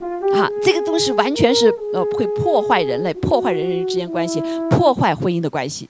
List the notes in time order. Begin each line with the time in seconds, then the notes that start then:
0.00 F4
0.21 G4
0.44 G#4
1.34 A#4
1.77 G#4
3.14 F#4
4.04 E4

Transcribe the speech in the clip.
啊，这个东西完全是呃会破坏人类，破坏人与人之间关系，破坏婚姻的关系。